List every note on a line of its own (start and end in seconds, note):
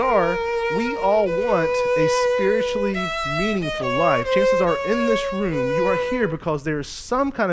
0.00 1.26 A#4
1.26 2.93 B4
2.93 3.57 E5
3.62 3.82 D#5
3.82 4.24 C#5
4.24 4.66 C5
4.66 5.51 C#5
5.51 6.36 B4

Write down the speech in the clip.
are we all want a spiritually meaningful life. Chances are in this room, you are here because there is some kind